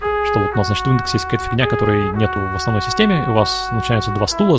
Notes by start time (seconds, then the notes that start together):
0.01 G#4
0.52 F#4
1.60 G#4
2.15 F#4
4.30 E4